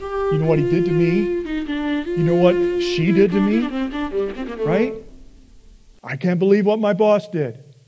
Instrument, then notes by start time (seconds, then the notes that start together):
viola
0.00 G4
0.44 F4
1.45 D#4
1.66 D4
2.05 F4
3.06 E4
3.31 D4
3.51 E4
3.61 D4
3.69 C4
3.92 D4
4.11 G3
4.35 C4
4.47 A#3
4.57 A3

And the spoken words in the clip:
You know what he did to me? You know what she did to me? Right? I can't believe what my boss did.